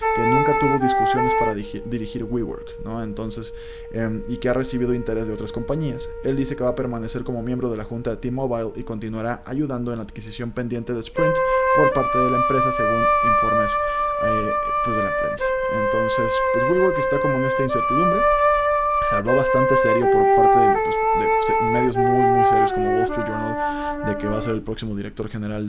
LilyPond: \new Staff \with { instrumentName = "flute" } { \time 4/4 \tempo 4 = 78 a'4 g'8 a'8 ais'2~ | ais'1~ | ais'1~ | ais'2~ ais'8 c''4 d''8~ |
d''1 | c''2. d''4~ | d''4 c''4 g'4 a'4~ | a'8 g'4 fis'8 d'2 | }